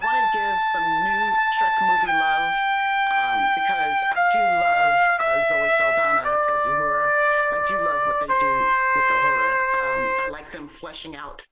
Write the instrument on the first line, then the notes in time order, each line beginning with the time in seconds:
trumpet
0.00 A5
2.06 G5
4.15 F5
5.19 E5
6.24 D5
8.28 C5